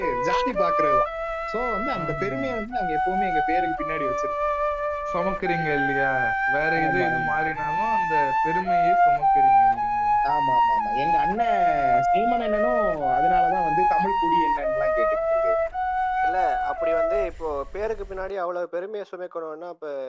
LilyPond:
\new Staff \with { instrumentName = "flute" } { \time 4/4 \tempo 4 = 111 b'4 d''4 e''2~ | e''4 fis''2 d''4~ | d''2 g''2~ | g''2 a''2 |
f''4 g''4 gis''4 ais''4 | gis''4 f''2 dis''4 | fis''4 gis''4 ais''4 dis''4 | e''4 fis''2 e''4 | }